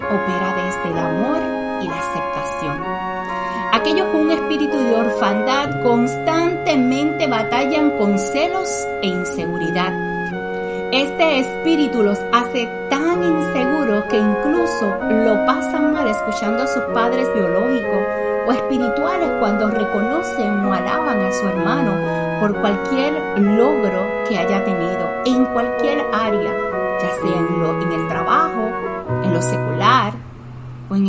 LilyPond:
<<
  \new Staff \with { instrumentName = "trumpet" } { \time 4/4 \tempo 4 = 64 cis''4 gis''2 ais''4 | gis''4. fis''8 f''2~ | f''2 gis''4 fis''4~ | fis''2 gis''2 |
fis''4 f''4 dis''2 | f''4 fis''4 dis''4 gis''4 | fis''4 e''2 dis''4 | e''8 dis''8 cis''2 b'4 | }
  \new Staff \with { instrumentName = "horn" } { \time 4/4 gis'2 cis''2~ | cis''4 c''4 gis'2~ | gis'2. ais'4~ | ais'2 cis''4 c''8 cis''8 |
dis''4. cis''4. c''4 | cis''2 b'2 | ais'4 b'4 cis''4 b'4~ | b'2~ b'8 ais'8 fis'4 | }
  \new Staff \with { instrumentName = "trombone" } { \time 4/4 f'4 dis'4 f'4 fis'8 f'8 | dis'8 cis'8 dis'4 cis'2~ | cis'1~ | cis'2 gis'4 fis'8 f'8 |
dis'4 f'8 gis'8 ais'4 gis'4~ | gis'4 fis'2 e'8 dis'8 | cis'4 gis'4 fis'2 | e'8 fis'8 gis'4 fis'8. e'16 dis'4 | }
  \new Staff \with { instrumentName = "tuba" } { \time 4/4 cis'4 c'4 cis'4 fis4 | gis2 cis2 | cis'2 f4 fis4~ | fis2 f8 fis8 gis8 ais8 |
c'4 cis'4 fis4 gis4 | cis'8 b8 ais4 b4 e4 | fis4 gis4 ais4 b8 ais8 | gis8 fis8 e4 fis4 b,4 | }
>>